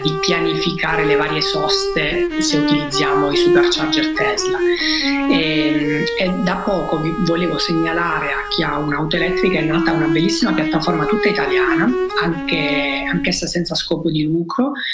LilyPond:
\new Staff \with { instrumentName = "viola" } { \time 4/4 \tempo 4 = 144 g'2 gis'4 g'4~ | g'4 f'8 dis'8 d'4 g'4 | f'4 dis'4 gis'8 fis'8 f'8 dis'8 | cis'4 dis'4 ais'4 gis'4~ |
gis'1~ | gis'2 fis'4 e'4~ | e'4 dis'4 gis'4. fis'8 | e'8 fis'8 gis'8 cis'2~ cis'8 | }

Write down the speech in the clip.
di, pianificare le varie soste se utilizziamo i supercharger Tesla. E, mm, e da poco vi volevo segnalare a chi ha un'auto elettrica è nata una bellissima piattaforma tutta italiana, anche, anch'essa senza scopo di lucro,